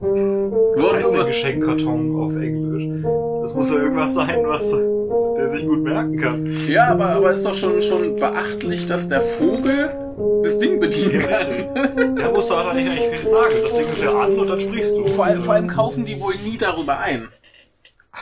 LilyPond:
\new Staff \with { instrumentName = "tuba" } { \time 4/4 \tempo 4 = 118 g4 a4 ais4 dis4~ | dis2 ais4 c'4~ | c'8 ais8 gis4 ais4 dis4~ | dis4. f8 g4 gis4~ |
gis4 f4 ais8 c'8 cis'4 | gis2 cis'4. c'8 | ais4 c'8 ais8 a4 ais8 gis8 | g4 gis8 g8 f4 cis4 | }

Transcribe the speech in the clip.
Was Wurden heißt denn Geschenkkarton auf Englisch? Das muss ja irgendwas sein, was der sich gut merken kann. Ja, aber, aber ist doch schon, schon beachtlich, dass der Vogel das Ding bedienen Ja, kann. Der muss doch eigentlich nicht viel sagen. Das Ding ist ja an und dann sprichst du. Vor, Und, vor allem kaufen die wohl nie darüber ein.